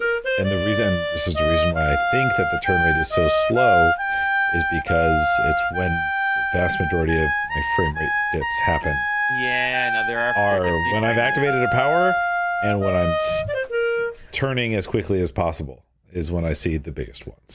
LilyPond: \new Staff \with { instrumentName = "clarinet" } { \time 4/4 \tempo 4 = 136 ais'8 c''8 d''2 dis''4 | f''2 g''4 dis''4 | f''4 g''2 f''4~ | f''4 g''2. |
gis''4 ais''4 gis''4 ais''4 | gis''2 g''4 gis''4 | ais''4 gis''4 f''2~ | f''4 dis''4. d''16 c''16 ais'4 | }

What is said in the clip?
and the reason this is the reason why I think that the turn rate is so slow is because it's when the vast majority of my frame rate dips happen. Yeah, no, there are are when I've activated a power and when I'm turning as quickly as possible is when I see the biggest ones.